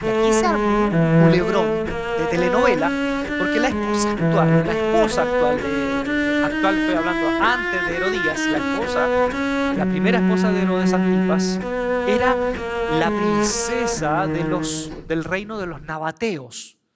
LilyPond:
\new Staff \with { instrumentName = "cello" } { \time 4/4 \tempo 4 = 129 a4 gis4 e4 a4 | ais4 b4 cis'4 d'4 | gis4 e4 a4 b4 | cis'4 d'4 dis'4 e'4 |
f'4 fis'8 f'8 dis'8 cis'8 b4 | cis'4 fis2.~ | fis4 b2 ais4 | gis4 ais4 dis2 | }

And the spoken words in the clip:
Y aquí se armó un culebrón de telenovela, porque la esposa actual, la esposa actual de, actual estoy hablando antes de Herodías, la esposa la primera esposa de Herodes Antipas, era la princesa del reino de los nabateos.